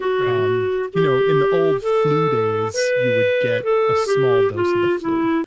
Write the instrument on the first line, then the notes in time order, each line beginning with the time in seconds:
clarinet
0.00 F#4
0.93 G4
1.81 A4
2.73 B4
3.63 A4
4.06 G4
4.54 F4
5.00 E4